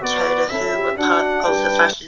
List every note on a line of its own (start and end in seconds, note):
0.00 0.50 B3
0.00 0.48 F#4
0.00 0.49 B4
0.00 0.48 D5
0.48 0.97 C#4
0.48 0.96 E4
0.48 0.74 A4
0.48 0.96 E5
0.74 0.96 G4
0.96 1.92 D4
0.96 1.45 D4
0.96 1.44 F#4
0.96 1.44 F#5
1.44 1.93 G3
1.44 1.94 B4
1.44 1.92 G5